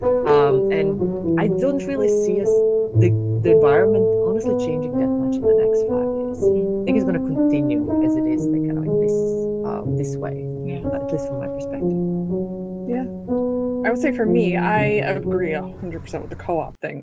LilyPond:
\new Staff \with { instrumentName = "tuba" } { \time 4/4 \tempo 4 = 122 b8 a8 g4 fis8 e8 fis4 | gis4 a4 a,4 a4~ | a4 b4 c'4 a4 | b4 g4 c'4 d'4 |
dis'4 dis4 gis2 | cis2 cis'2 | f4 fis2 b4~ | b4 f4 cis4 fis4 | }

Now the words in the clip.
Um, and I don't really see us the the environment honestly changing that much in the next five years. Mm. I think it's going to continue as it is, like kind of in this uh this way. Yeah. At least from my perspective. Yeah. I would say for me, I agree 100% with the co op thing.